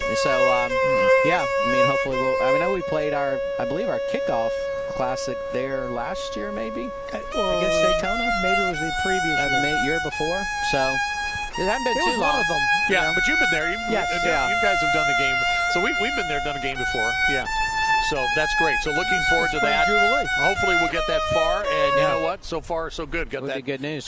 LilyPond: \new Staff \with { instrumentName = "violin" } { \time 4/4 \tempo 4 = 86 cis''4 c''4 cis''4 c''4 | cis''1~ | cis''2~ cis''8 dis''4 f''8~ | f''8 fis''2 gis''4.~ |
gis''8 ais''4 gis''4 fis''4 f''8~ | f''1 | fis''4 a''4 gis''4 fis''4 | f''4 fis''8 f''8 dis''4 cis''4 | }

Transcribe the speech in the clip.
deal. So, um, yeah, I mean, hopefully we'll. I mean, I know we played our, I believe our kickoff classic there last year, maybe Uh, Or against Daytona, Maybe it was the previous uh, the year. ma- year before. So, it hasn't been It too was long. one of them. Yeah, Yeah. but you've been there. You've, Yes. uh, Yeah. You guys have done the game. So we, we've been there, done a game before. Yeah. So that's great. So looking forward to that. Jubilee. Hopefully we'll get that far. And you know what? So far, so good. Got Would that good news.